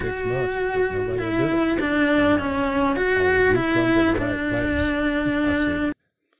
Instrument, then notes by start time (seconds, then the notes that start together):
cello
0.00 F#4
1.18 E4
1.80 D4
2.39 C#4
2.96 F#4
3.55 E4
4.18 D4